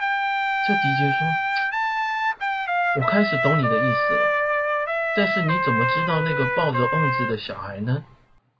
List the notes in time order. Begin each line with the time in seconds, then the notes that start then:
0.00 G5
1.71 A5
2.40 G5
2.67 F5
3.00 E5
3.62 D5
4.86 E5
5.48 C5
6.08 B4
6.73 C5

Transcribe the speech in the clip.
这迪杰说：“我开始懂你的意思了，但是你怎么知道那个抱着瓮子的小孩呢？”